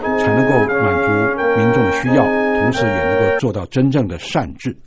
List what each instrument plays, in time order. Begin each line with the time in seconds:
0.00 tuba C4, trombone D#4, horn G#4, trumpet G#5
0.68 tuba C#4, trombone C#4, trumpet F5
1.36 tuba A#3, horn A#4, trumpet G5
2.04 tuba C4, trombone D#4, horn G#4, trumpet G#5
2.73 tuba A#3, trombone A#4, horn C#5, trumpet G5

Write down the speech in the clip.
才能够满足民众的需要，同时也能够做到真正的善治。